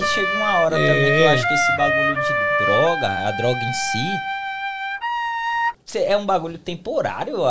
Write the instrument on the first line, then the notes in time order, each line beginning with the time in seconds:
trumpet
0.00 D5
0.73 D#5
1.42 F5
1.78 D#5
2.15 D5
2.85 G5
5.00 A#5